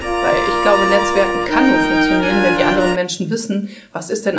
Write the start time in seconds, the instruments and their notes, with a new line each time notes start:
0.00 cello A#3, saxophone F4, oboe D5, violin A#5
1.48 cello D#4, saxophone D#4, oboe A#4, violin G5
2.21 cello D4, saxophone F4, violin G#5
2.58 violin G5
2.80 violin A#5